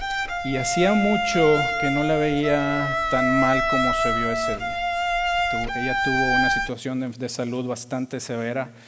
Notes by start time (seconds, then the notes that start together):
0.00 G5
0.28 F5
2.42 E5
4.59 F5
5.67 G5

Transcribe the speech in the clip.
y hacía mucho que no la veía tan mal como se vio ese día. ella tuvo una situación de, salud bastante severa